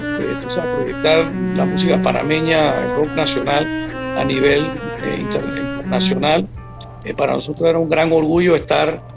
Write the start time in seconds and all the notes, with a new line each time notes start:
0.00 D4
0.23 C#4
0.43 B3
0.90 C#4
1.31 F#3
2.16 A#3
2.61 B3
3.04 C#4
3.46 D#4
3.92 C4
4.33 C#4
4.55 C4
4.77 A#3
4.99 C4
5.19 G#3
5.40 C#4
5.84 F#3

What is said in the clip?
tú sabes, proyectar la música panameña, el rock nacional a nivel internacional. para nosotros era un gran orgullo estar